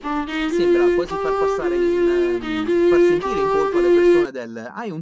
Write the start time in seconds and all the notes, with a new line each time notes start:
0.03 D4
0.27 D#4
0.51 F4
1.09 G4
1.60 F4
2.42 D#4
2.65 F4
3.21 G4
3.72 F4